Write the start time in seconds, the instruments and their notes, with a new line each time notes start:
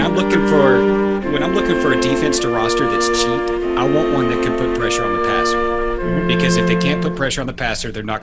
0.00 cello G3, viola D4 G4, oboe A#4
1.20 cello A3, viola C4 F4, oboe C5
2.37 viola A#3, cello A#3, oboe D5
3.60 cello A3, viola C4, oboe D#5
4.79 viola A#3, cello A#3, oboe D5
5.97 cello F3, viola A3, oboe C5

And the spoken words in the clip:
I'm looking for when I'm looking for a defense to roster that's cheap, I want one that could put pressure on the passer. Mm-hmm. Because if they can't put pressure on the passer, they're not